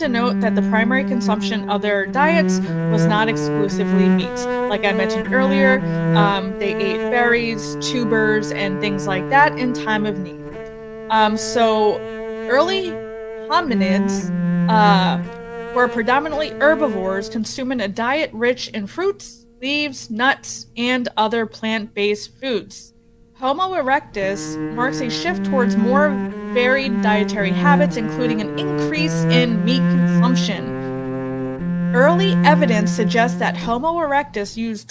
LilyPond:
\new Staff \with { instrumentName = "cello" } { \time 4/4 \tempo 4 = 57 g2 fis8 e8 d8 fis8 | b8 a8 g8 e8 a4 d4~ | d2 a2~ | a4 g8 f4 ais4 a8~ |
a8 ais2.~ ais8~ | ais2. dis4 | g4 gis8 g8 f8 dis8 d8 e8 | f4 c4 f2 | }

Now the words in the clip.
to note that the primary consumption of their diets was not exclusively meat. Like I mentioned earlier, um, they ate berries, tubers, and things like that in time of need. Um, so early hominids uh, were predominantly herbivores, consuming a diet rich in fruits, leaves, nuts, and other plant based foods. Homo erectus marks a shift towards more varied dietary habits, including an increase in meat consumption. Early evidence suggests that Homo erectus used